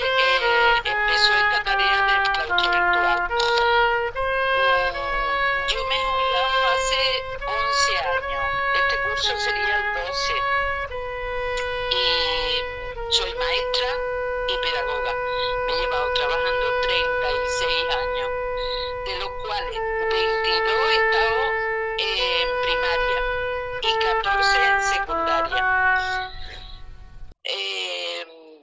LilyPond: \new Staff \with { instrumentName = "oboe" } { \time 4/4 \tempo 4 = 73 c''8 ais'8 gis'4 g'4 f'4 | ais'4 c''4 cis''4 c''4~ | c''4 cis''8. c''16 cis''4~ cis''16 gis'8.~ | gis'16 cis''4 b'2~ b'8 ais'16~ |
ais'16 b'2.~ b'8.~ | b'1 | a'2. b'4~ | b'4 a'8 g'4 e'8 fis'4 | }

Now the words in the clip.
eh, empezó esta tarea del claustro virtual. Mm, yo me he jubilado hace 11 años. Este curso sería el 12. Y soy maestra, y pedagoga. Me he llevado trabajando 36 años, de los cuales 22 he estado en primaria y 14 en secundaria. Eh,